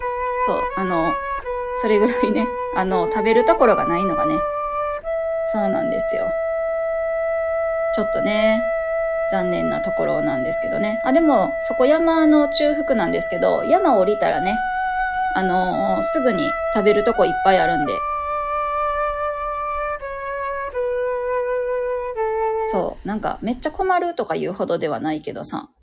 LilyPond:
\new Staff \with { instrumentName = "flute" } { \time 4/4 \tempo 4 = 84 b'4 cis''4 b'2 | a'4 d''2 e''4~ | e''1~ | e''1~ |
e''1 | fis''2 e''2 | fis''4 d''2. | cis''4 b'2 a'4 | }